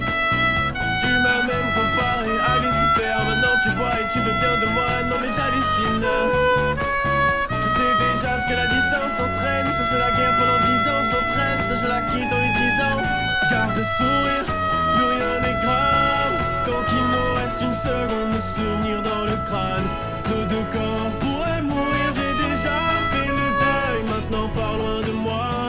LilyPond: \new Staff \with { instrumentName = "oboe" } { \time 4/4 \tempo 4 = 80 e''4 fis''4 e''4 dis''8 e''8 | fis''4 e''2 dis''4 | b'4 cis''4 dis''4 fis''4 | e''1~ |
e''16 gis''4 fis''4 e''4 dis''8.~ | dis''16 e''2 dis''4 e''8.~ | e''1~ | e''4 cis''8 dis''8 e''4 cis''4 | }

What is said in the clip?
Tu m'as même comparé à Lucifer. Maintenant, tu bois et tu veux bien de moi. Non, mais j'hallucine. Sais déjà ce que la distance entraîne. Ce c'est la guerre pendant dix ans sans trêve. Je la quitte en lui disant Garde sourire, plus rien n'est grave. Tant qu'il nous reste une seconde de souvenir dans le crâne. Nos deux corps pourraient mourir, j'ai déjà fait le deuil. Maintenant, par loin de moi,